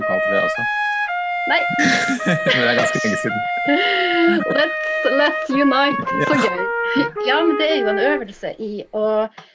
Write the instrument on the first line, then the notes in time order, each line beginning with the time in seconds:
trumpet
0.00 D#5
0.55 G#5
1.07 F5
2.18 D#5
3.28 F5
4.39 D#5
5.49 C#5
6.05 C5
6.57 A#4
7.16 G#4
7.69 G4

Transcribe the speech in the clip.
lokal-TV også. Nei. men det er ganske lenge siden. let's, let's unite. Så gøy. Ja, men det er jo en øvelse i å